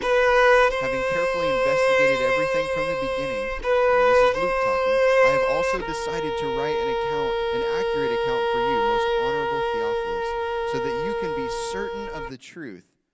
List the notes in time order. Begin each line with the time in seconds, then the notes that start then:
0.02 B4
0.70 C5
3.63 B4
4.34 C5
5.80 A#4